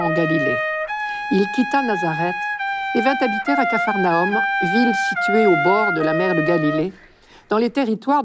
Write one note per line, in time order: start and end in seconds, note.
0.00 0.86 D#5
0.87 2.58 G#5
2.58 3.44 G5
3.45 3.86 F5
3.86 4.08 G5
4.09 4.31 G#5
4.31 5.15 G5
5.15 5.99 F5
5.99 6.85 D#5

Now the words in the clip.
en Galilée. Il quitta Nazareth et vint habiter à Capharnaüm, ville située au bord de la mer de Galilée, dans les territoires